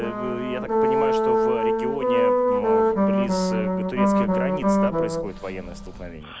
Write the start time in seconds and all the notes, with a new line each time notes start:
0.00 G#3
0.67 A3
1.98 B3
2.61 A3
2.94 G3
3.27 F#3
3.95 G3
4.26 F#3
4.61 G3
4.90 E3